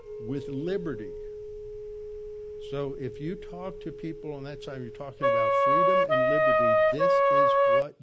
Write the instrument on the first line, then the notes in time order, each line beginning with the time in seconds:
saxophone
0.00 G#4
5.20 C#5
6.08 D#5
6.96 C#5